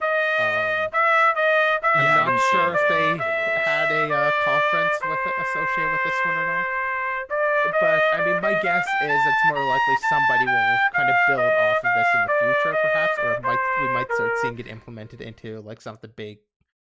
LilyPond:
\new Staff \with { instrumentName = "trumpet" } { \time 4/4 \tempo 4 = 132 dis''2 e''4 dis''4 | e''4 c''4 d''4 e''4~ | e''4 d''2 c''4~ | c''1 |
d''4 dis''4 d''8 dis''8 f''8 g''8 | a''4 ais''4 a''4 g''4 | f''4 dis''4 f''4 d''4 | dis''4 d''8 c''4. ais'4 | }